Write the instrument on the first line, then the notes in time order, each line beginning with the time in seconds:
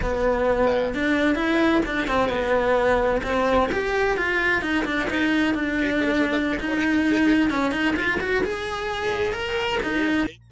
cello
0.02 B3
0.94 D4
1.35 E4
1.85 D4
2.07 C4
2.29 B3
3.23 C4
3.72 G4
4.17 F4
4.61 D#4
4.85 D4
5.10 D#4
5.54 D4
6.59 D#4
7.49 C#4
7.71 D#4
7.96 F4
8.20 F#4
8.44 G#4
9.32 A#4
9.83 D#4